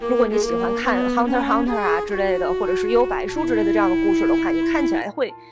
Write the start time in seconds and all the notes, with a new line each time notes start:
0.01 A#3
0.31 G#3
0.42 A#3
0.82 B3
1.26 C#4
1.67 G#4
2.12 F#4
3.35 E4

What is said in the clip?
如果你喜欢看《Hunter Hunter》啊之类的，或者是《幽白书》之类的这样的故事的话，你看起来会